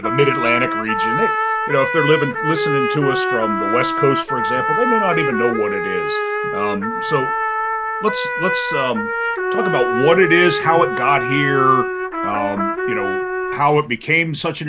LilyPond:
\new Staff \with { instrumentName = "trumpet" } { \time 4/4 \tempo 4 = 141 e'2 a'2 | b'4. a'8 gis'4 fis'4 | e'2 a'2 | gis'8 fis'8 gis'2. |
a'2. b'4~ | b'4 ais'4 fis'2 | gis'4 fis'2.~ | fis'8 e'8 d'8 e'8 fis'2 | }